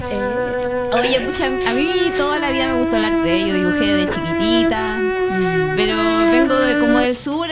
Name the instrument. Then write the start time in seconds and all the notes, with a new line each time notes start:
cello
0.00 B3
1.18 F#4
2.33 E4
3.49 D4
4.13 E4
4.71 F#4
5.88 E4
6.46 D4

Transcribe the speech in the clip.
Eh, Oye, pucha, a mí toda la vida me gustó el arte. Yo dibujé de chiquitita. Pero vengo de como del sur.